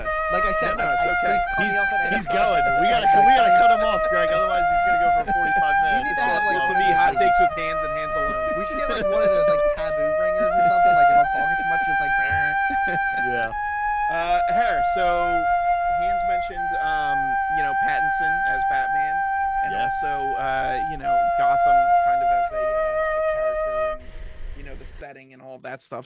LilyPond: \new Staff \with { instrumentName = "flute" } { \time 4/4 \tempo 4 = 80 dis''4 f''4 g''4 f''4 | g''8 f''8 dis''4 f''4 g''4 | gis''4 g''8 f''8 dis''2 | d''4 dis''4 f''4 g''4~ |
g''2 gis''4 f''4~ | f''2 g''2~ | g''1 | f''2 dis''2 | }